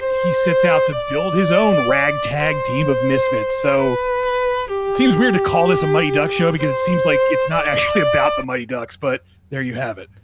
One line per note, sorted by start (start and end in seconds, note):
0.00 0.92 C5
0.92 2.32 D5
2.38 3.78 C5
3.78 4.67 B4
4.67 6.55 G4
6.58 7.50 C5
7.50 8.44 D5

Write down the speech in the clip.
he sets out to build his own ragtag team of misfits. So it seems weird to call this a Mighty Ducks show because it seems like it's not actually about the Mighty Ducks, but there you have it.